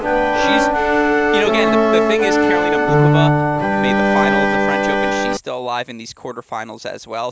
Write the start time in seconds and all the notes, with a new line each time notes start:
0.00 B3 D4 G5
0.06 B4
0.39 C#4
0.72 D4 A4 F#5
1.46 A3 C#4 E5
2.17 D4 F#5
2.87 D3
3.60 G3 B4 G5